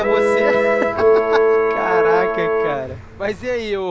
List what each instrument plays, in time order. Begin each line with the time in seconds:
0.00 tuba G#3, trombone E4, horn B4, trumpet E5
0.94 tuba A3, horn A4, trumpet C#5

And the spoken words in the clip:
é você? Caraca, cara. Mas e aí, ô